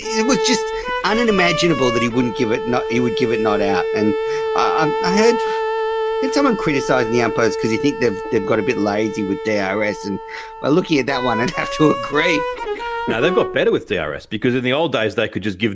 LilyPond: \new Staff \with { instrumentName = "violin" } { \time 4/4 \tempo 4 = 141 a'2 b'8 cis''8 d''4 | cis''4 a'2.~ | a'1~ | a'1~ |
a'1~ | a'1~ | a'2 b'4 cis''4~ | cis''8 b'4 ais'16 gis'16 ais'4 fis'4 | }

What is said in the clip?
it was just unimaginable that he wouldn't give it not he would give it not out. And I, I heard heard someone criticizing the umpires because you think they've they've got a bit lazy with DRS. And by looking at that one, I'd have to agree. No, they've got better with DRS because in the old days they could just give